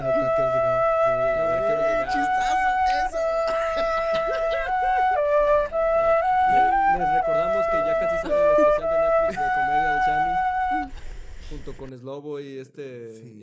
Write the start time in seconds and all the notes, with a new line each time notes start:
0.00 E5
2.05 F#5
3.11 E5
4.65 F#5
5.15 D5
5.71 E5
6.21 F#5
6.71 G5
6.98 F#5
7.21 E5
8.28 D5
8.80 E5
9.34 F#5